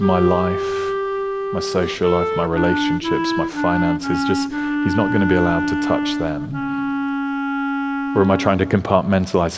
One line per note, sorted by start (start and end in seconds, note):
0.00 1.99 G4
1.99 2.49 A4
2.51 3.00 D4
3.00 3.50 E4
3.52 3.99 D4
3.99 4.49 C#4
4.49 6.49 D4
6.50 8.75 C#4